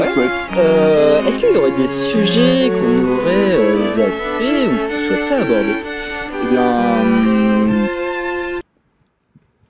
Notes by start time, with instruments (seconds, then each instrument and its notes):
0.00 viola C#4, cello C#4, violin F4 F5
0.48 cello F#3, violin A#4 D#5
0.95 cello G#3, viola C4, violin G#4
1.19 violin F#4
1.40 cello C#3, viola C#4, violin F4 C#5
1.87 violin G#4
2.13 cello F3
2.35 viola B3
2.58 cello F#3, viola A3, violin F#4
3.04 cello G#3, viola B3, violin B4
3.28 violin E4
3.53 cello A3, viola A3, violin C#5
3.72 viola B3, violin D5
3.96 viola C#4, violin A4 E5
4.18 cello B3, viola D4
4.43 cello C#4, viola E4
4.66 cello A3, viola C#4
4.88 viola D4, cello D4, violin F#5
5.35 cello C#4, viola E4, violin G5
5.82 cello D4, viola D4, violin F#5
6.29 cello B3, violin G4 G5
6.76 cello G3, viola G4, violin B4
7.22 cello C4, violin C5
7.67 cello F4, viola F4, violin A5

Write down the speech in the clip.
le souhaite. Euh, Est-ce qu'il y aurait des sujets qu'on aurait euh, zappés ou que tu souhaiterais aborder? Eh bien, hum,